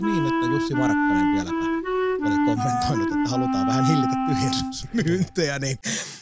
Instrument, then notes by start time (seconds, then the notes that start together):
clarinet
0.00 E4
0.70 D4
1.45 E4
1.82 F#4
2.19 D4
2.56 B3
2.92 E4
3.09 D4
3.28 C4